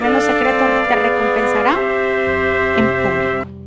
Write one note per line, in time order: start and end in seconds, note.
0.00 0.45 D4
0.00 0.88 A4
0.00 1.70 D5
0.00 1.73 F5
0.45 0.85 C4
0.85 1.70 B3
0.85 1.73 G#4
1.70 3.44 C4
1.70 3.44 G4
1.70 3.41 C5
1.70 3.44 E5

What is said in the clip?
ve en los secretos te recompensará en público.